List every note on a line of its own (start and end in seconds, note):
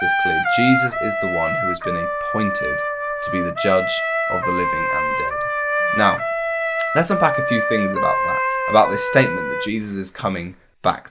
0.00 0.44 G5
0.44 0.88 F5
0.91 1.79 E5
1.81 3.55 D5
3.55 4.42 E5
4.42 5.30 C5
5.30 6.18 D5
6.18 7.06 E5
7.09 7.95 D5
7.95 8.82 C5
8.82 9.71 B4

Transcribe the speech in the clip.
this clear. Jesus is the one who has been appointed to be the judge of the living and the dead. Now, let's unpack a few things about that, about this statement that Jesus is coming back